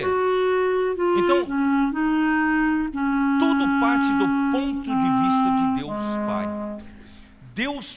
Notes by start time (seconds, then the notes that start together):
0.00 F#4
0.95 F4
1.45 C#4
1.91 D#4
2.93 C#4
4.85 C4
5.84 G#3